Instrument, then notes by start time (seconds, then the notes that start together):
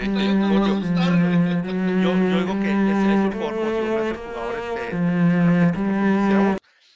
cello
0.01 G3
0.81 F3
1.63 F#3
2.49 G3
3.33 A3
4.14 A#3
4.91 F3
5.75 G3